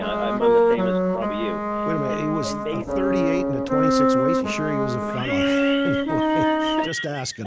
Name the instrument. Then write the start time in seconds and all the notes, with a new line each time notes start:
bassoon
0.00 G#3
0.40 A#3
0.76 F#3
1.20 G#3
2.86 C#3
3.67 C4
4.43 G#3
5.24 C#4
6.06 D#4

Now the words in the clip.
I, I'm I'm the same as probably you. Wait a minute. And- he was they- a 38 and a 26 waist. You sure he was a fella? anyway, just asking.